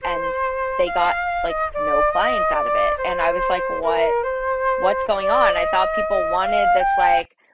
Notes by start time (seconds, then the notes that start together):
0.02 C5
0.86 F5
1.48 D#5
1.74 D5
2.11 D#5
2.54 D5
2.97 C5
3.83 A#4
4.23 C5
5.10 D5
5.52 D#5
6.40 F5
6.79 G5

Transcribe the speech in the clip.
And they got like no clients out of it. And I was like, what what's going on? I thought people wanted this like